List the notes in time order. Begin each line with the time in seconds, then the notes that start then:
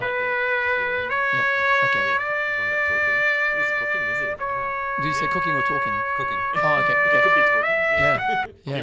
0.00 B4
1.09 C#5
2.18 D5
4.39 C#5
6.55 D5
7.63 E5
8.18 F#5